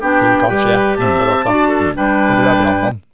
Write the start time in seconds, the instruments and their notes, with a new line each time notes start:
0.00 bassoon B3, clarinet D4, oboe G4, flute G5
0.47 bassoon G3, clarinet G4, oboe B4
0.95 bassoon C4, oboe E5, flute A5
1.45 bassoon D4, clarinet F#4, oboe D5
1.68 oboe A4
1.93 bassoon G3, clarinet D4, oboe B4, flute G5